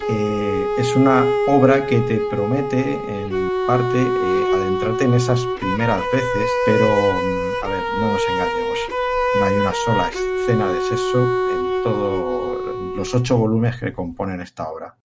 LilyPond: \new Staff \with { instrumentName = "violin" } { \time 4/4 \tempo 4 = 145 gis'1~ | gis'1 | fis'1~ | fis'4. b'8 ais'8 b'4.~ |
b'2~ b'8 ais'4.~ | ais'4. b'2 ais'8~ | ais'8 fis'2.~ fis'8~ | fis'1 | }